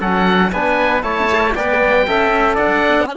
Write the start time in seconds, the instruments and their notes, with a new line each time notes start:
0.00 cello F#3, trombone C#4, trumpet A4, oboe F#5
0.52 cello B3, trombone D4, trumpet B4, oboe G#5
1.02 cello A3, trombone E4, trumpet C#5, oboe A5
1.55 cello B3, trombone B4, trumpet D5, oboe G5
2.07 cello C#4, trombone A4, trumpet E5
2.54 cello D4, trumpet D5, oboe F#5